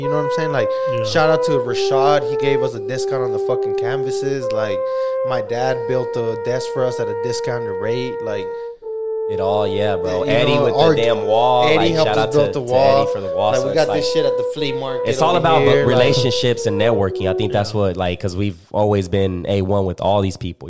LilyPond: \new Staff \with { instrumentName = "horn" } { \time 4/4 \tempo 4 = 109 b'4 c''4 b'4 g'4 | a'4 g'2. | c''2 ais'2~ | ais'1 |
a'1~ | a'2. b'4 | cis''4 b'4. ais'8 b'8 ais'8 | b'2 ais'4 fis'4 | }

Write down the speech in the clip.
You know what I'm saying? Like Yeah. shout out to Rashad. He gave us a discount on the fucking canvases. Like my dad built a desk for us at a discounted rate. Like. It all, yeah, bro. You Eddie know, with our- the damn wall. Eddie like, helped shout us out build to, the wall. Eddie for the wall. Like so we got like- this shit at the flea market. It's all about here, relationships and networking. I think that's what like because we've always been a one with all these people.